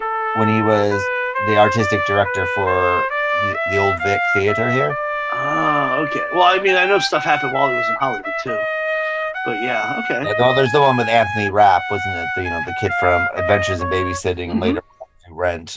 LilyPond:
\new Staff \with { instrumentName = "trumpet" } { \time 4/4 \tempo 4 = 135 a'2 b'4 c''4 | d''4 b'4 c''4 d''4 | e''4 f''4 e''4 d''4~ | d''2. g''4 |
fis''4 e''4 fis''8 e''8 dis''4~ | dis''4 fis''2 dis''4 | gis''2 fis''2 | gis''8 fis''8 f''4 dis''4 cis''4 | }